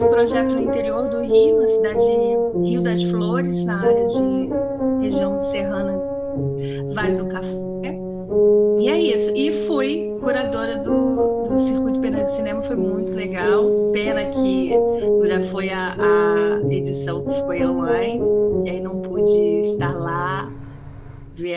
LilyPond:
\new Staff \with { instrumentName = "tuba" } { \time 4/4 \tempo 4 = 94 ais8 c'8 cis'4 a4 ais4 | f2 ais8 c'8 cis'8 c'8 | cis'2 cis4 fis4~ | fis4 gis2. |
cis'4 c'8 ais8 c'4 cis'4 | fis4 gis4 cis'8 c'8 ais8 gis8 | fis4 gis4 cis4 cis'8 c'8 | ais8 gis8 fis4 gis4 cis4 | }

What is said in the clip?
um projeto no interior do Rio, na cidade de Rio das Flores, na área de região serrana, Vale do Café. E é isso. E fui curadora do, do Circuito Pena de Cinema, foi muito legal. Pena que já foi a, a edição que ficou online, e aí não pude estar lá, ver